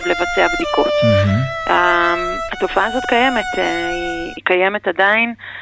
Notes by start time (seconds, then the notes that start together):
0.00 F5
0.62 D5
1.26 E5
2.53 F#5